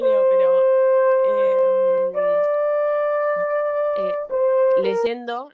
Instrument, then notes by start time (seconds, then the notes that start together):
horn
0.00 C5
2.14 D5
4.30 C5
4.83 A#4